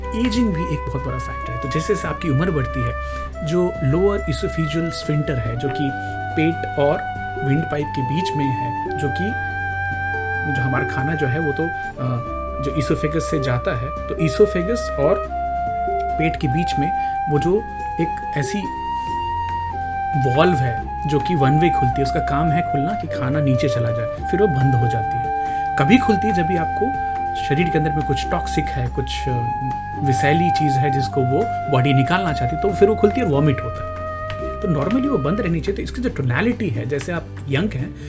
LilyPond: \new Staff \with { instrumentName = "flute" } { \time 4/4 \tempo 4 = 54 b'4 cis''4 d''4 e''4~ | e''4 fis''2 a''4 | g''2~ g''8. d''4~ d''16~ | d''8. dis''4 f''4 g''4 gis''16~ |
gis''8. ais''4 g''4 gis''8 g''8 f''16~ | f''8. d''4 g''2~ g''16~ | g''2 gis''4 g''4 | f''2 dis''2 | }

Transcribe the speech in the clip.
एजिंग भी एक बहुत बड़ा फैक्टर है। तो जैसे जैसे आपकी उम्र बढ़ती है, जो लोअर इसोफिजुअल स्विंटर है, जो कि पेट और विंड पाइप के बीच में है, जो कि, जो हमारा खाना जो है वो तो जो ईसोफेगस से जाता है तो ईसोफेगस और पेट के बीच में वो जो एक ऐसी वॉल्व है, जो कि वन वे खुलती है, उसका काम है खुलना कि खाना नीचे चला जाए, फिर वो बंद हो जाती है। कभी खुलती है जब भी आपको शरीर के अंदर में कुछ टॉक्सिक है, कुछ विसैली चीज़ है जिसको वो बॉडी निकालना चाहती तो फिर वो खुलती है और वॉमिट होता है। तो नॉर्मली वो बंद रहनी चाहिए तो इसकी जो टोनैलिटी है जैसे आप यंग हैं